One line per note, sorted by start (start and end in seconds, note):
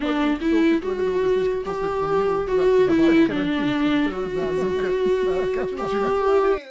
0.00 0.39 D4
0.40 0.81 E4
0.81 1.64 F#4
1.65 2.47 G4
2.47 2.88 F#4
2.88 3.29 E4
3.30 4.12 D4
4.12 5.76 F#4
5.77 6.58 G4